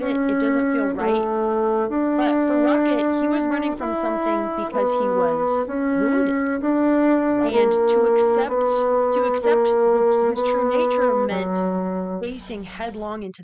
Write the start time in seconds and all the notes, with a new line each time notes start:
0.00 C#4
0.98 A3
1.88 D4
3.79 E4
4.71 B3
5.66 C#4
6.61 D4
7.52 A#3
8.47 B3
9.41 A#3
10.34 B3
11.29 F#3